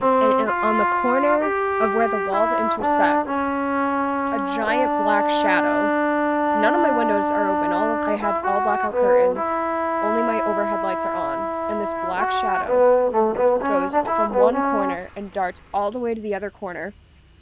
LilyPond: \new Staff \with { instrumentName = "trombone" } { \time 4/4 \tempo 4 = 128 c'4 f'2 g'4~ | g'4 e'4 d'4 cis'4~ | cis'2 d'2~ | d'1~ |
d'4. e'8 fis'4 b4 | e'1~ | e'2 fis'4 b4 | a8 b8 cis'8. d'16 e'8 b8 cis'4 | }